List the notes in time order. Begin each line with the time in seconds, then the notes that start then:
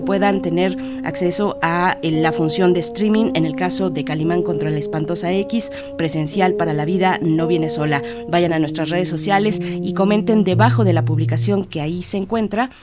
0.00 C4
1.05 C#4
2.12 A#3
3.13 C4
4.21 G#3
5.26 C#4
6.31 G#3
7.36 A#3
8.42 D#3
9.46 F3
10.50 A#2